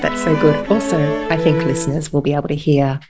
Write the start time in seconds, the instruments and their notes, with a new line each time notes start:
0.00 cello G#3, viola B3, violin B4 E5
0.32 violin D5
0.64 cello A3, viola C#4, violin A4 C#5
0.98 viola D4
1.28 cello E3, viola E4, violin B4